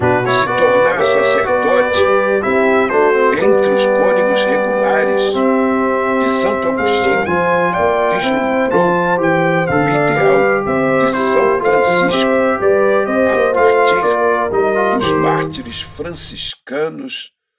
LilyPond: <<
  \new Staff \with { instrumentName = "trumpet" } { \time 4/4 \tempo 4 = 124 b'8 cis''8 d''4 e''4 d''4~ | d''4 e''4 c''4 d''4~ | d''2. e''4~ | e''2 f''4 gis''4 |
g''2 a''4 g''4 | f''2 e''4 c''4 | f''4 e''4 d''4 dis''4 | f''4 d''4 dis''4 c''4 | }
  \new Staff \with { instrumentName = "horn" } { \time 4/4 fis'4 b'4 cis''4 b'4~ | b'4 g'4 fis'4 g'4~ | g'1~ | g'2 gis'8 ais'8 c''4 |
d''4 c''2.~ | c''8 d''8 b'4 c''4 g'4 | c''2 b'4 c''4~ | c''4 ais'2. | }
  \new Staff \with { instrumentName = "trombone" } { \time 4/4 d'8 e'8 fis'4 g'4 fis'4 | g'4 e'4 d'8 c'8 b4~ | b2. c'4~ | c'2. f'4~ |
f'4 e'4 f'4 g'4 | a'4 g'2 e'4 | f'4 g'2. | f'2 dis'8 f'8 g'4 | }
  \new Staff \with { instrumentName = "tuba" } { \time 4/4 b,4 b4 ais4 b4 | g4 c'4 a4 g4~ | g2. c'4~ | c'2 gis8 g8 f4 |
ais4 c'4 f4 e4 | d4 g4 c'4. ais8 | a8 f8 c'4 g4 c'8 ais8 | a4 ais4 g4 dis4 | }
>>